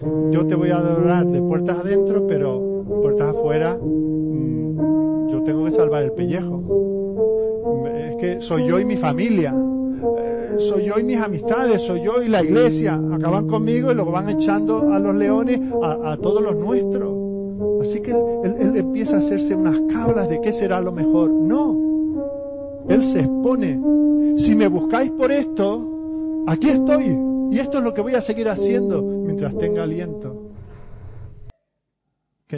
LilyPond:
\new Staff \with { instrumentName = "tuba" } { \time 4/4 \tempo 4 = 63 dis4 f4 g4 gis8 ais8 | dis4 dis'4 a8 f8 g8 a8 | ais4 b4 c'8 ais8 gis4 | ais4 dis2 dis'8 d'8 |
c'8 ais8 gis8 g4 gis8 ais8 c'8 | d'8 dis'8 ais4 dis'4~ dis'16 cis'8. | c'4 d'4 dis'2 | c'4 cis'4 g4 gis4 | }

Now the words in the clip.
yo te voy a adorar de puertas adentro, pero puertas afuera, yo tengo que salvar el pellejo. Es que soy yo y mi familia. Eh, soy yo y mis amistades, soy yo y la iglesia. Acaban conmigo y luego van echando a los leones a, todos los nuestros. Así que él, él empieza a hacerse unas cablas de qué será lo mejor. No. Él se expone. Si me buscáis por esto, aquí estoy. Y esto es lo que voy a seguir haciendo mientras tenga aliento. Qué